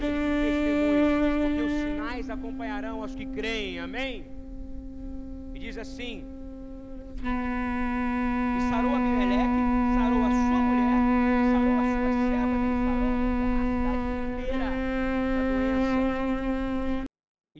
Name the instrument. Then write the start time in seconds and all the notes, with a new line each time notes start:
viola
0.00 D4
2.06 C4
7.23 B3
14.50 C4